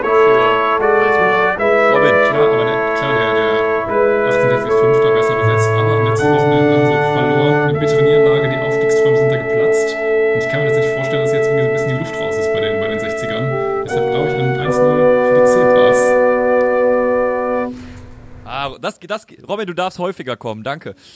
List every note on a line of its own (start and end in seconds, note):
0.00 0.79 A3
0.00 0.80 E4
0.00 1.54 A4
0.00 0.79 C#5
0.79 1.17 G#3
0.79 1.57 F#4
0.79 1.58 D5
1.18 1.56 F#3
1.57 2.31 G#3
1.57 6.19 E4
1.57 2.32 B4
1.57 1.94 E5
1.94 2.33 D5
2.31 3.84 A3
2.31 3.85 A4
2.31 3.87 C#5
3.87 4.65 G#3
3.87 4.63 B4
3.87 4.65 B4
4.65 5.41 A3
4.65 13.48 A4
4.65 6.18 C#5
5.41 6.18 A2
6.18 7.72 D3
6.18 7.72 D4
6.18 7.72 F#5
7.72 13.89 A3
7.72 14.64 C#4
7.72 13.88 E5
13.48 13.87 G4
13.88 14.65 A#3
13.88 17.74 F#4
13.88 14.64 F#5
14.64 17.72 B3
14.64 17.73 B3
14.64 17.71 D5